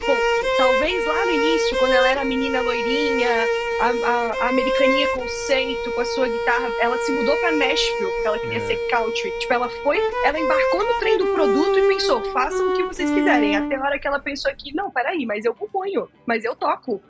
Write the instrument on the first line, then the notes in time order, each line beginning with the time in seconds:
violin
0.01 A#4
0.42 C5
0.88 A#4
1.72 C5
2.16 A#4
4.32 C5
5.18 A#4
9.94 A4
10.11 B4
10.36 C5
10.81 A#4
11.02 A4
11.20 G4
12.49 F#4
12.98 D4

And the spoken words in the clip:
Ponto. Talvez lá no início, quando ela era menina loirinha, a, a- a americaninha conceito, com a sua guitarra, ela se mudou pra Nashville, porque ela queria É. ser country. Tipo, ela foi, ela embarcou no trem do produto e pensou, façam o que vocês quiserem. Até a hora que ela pensou aqui, não, peraí, mas eu componho, mas eu toco,